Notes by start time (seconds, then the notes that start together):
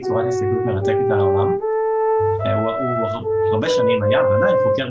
0.01 F#4
0.80 G4
1.59 A4
2.39 E5
3.22 A4
3.64 B4
4.00 C5